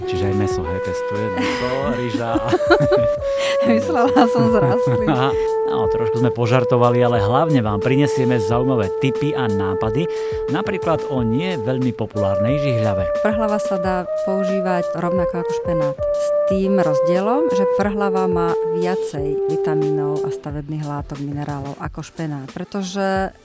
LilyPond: \new Staff \with { instrumentName = "horn" } { \time 4/4 \tempo 4 = 94 fis'4 b'2~ b'8 cis''8 | d''4 cis''4 b'2 | a'2 b'2 | a'1~ |
a'2. d''4~ | d''2 dis''4 d''8 c''8 | ais'8 c''8 d''4 c''4 b'4 | a'2 g'2 | }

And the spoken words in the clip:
Čiže aj meso, hej, pestuje, meso, ryža. A... Myslela som z rastlín. No, trošku sme požartovali, ale hlavne vám prinesieme zaujímavé tipy a nápady, napríklad o nie veľmi populárnej žihľave. Prhlava sa dá používať rovnako ako špenát. S tým rozdielom, že prhlava má viacej vitamínov a stavebných látok, minerálov ako špenát, pretože